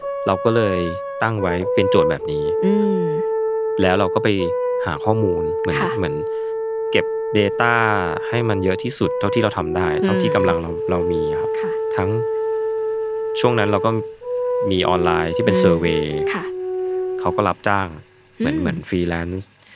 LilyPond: \new Staff \with { instrumentName = "horn" } { \time 4/4 \tempo 4 = 110 cis''2~ cis''8 b'16 a'16 b'4 | a'1 | b'4 a'2.~ | a'1~ |
a'8 b'4 fis'4 b'4 a'8~ | a'1~ | a'2 b'4 fis'4 | b'4 a'8 g'8 fis'2 | }